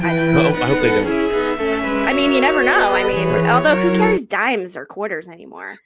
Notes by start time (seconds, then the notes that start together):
0.00 E3 E4 B4 G5
0.53 B3 D#4 F#5
0.79 A4
1.03 C#4 E4 G#4
1.09 E5
1.31 B3 D#4
1.57 A3 C#4 A4
1.83 G#3 B4
2.08 A#3 F#4 C#5
2.61 B3 D#5
2.85 G#4 B4
3.00 A4
3.10 E3 G#4 C#5
3.65 F#3 F#4 A#4
3.90 E4